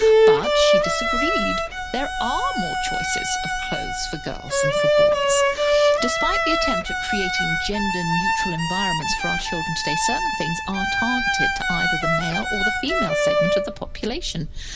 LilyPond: \new Staff \with { instrumentName = "violin" } { \time 4/4 \tempo 4 = 140 a'4 d''4 e''2 | fis''1~ | fis''2~ fis''8 cis''8 d''4 | cis''4 d''4 e''2 |
fis''2 a''2 | ais''4 a''8 g''8 a''2~ | a''4 g''2 fis''4 | e''8 fis''16 g''16 fis''4 e''8 d''4. | }